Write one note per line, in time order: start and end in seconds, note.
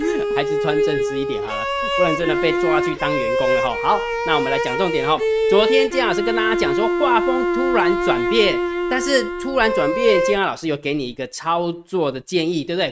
0.00 1.48 G#4
1.48 2.21 C#5
2.21 2.95 F4
2.98 3.68 C5
3.68 5.16 A#4
5.18 5.91 A4
5.91 9.61 F4
9.62 10.36 C5